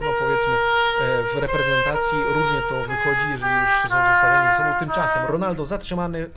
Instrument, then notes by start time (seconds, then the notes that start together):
oboe
0.00 A#4
1.47 C5
1.93 A#4
2.88 G#4
3.41 G4
3.89 F4
4.86 D#4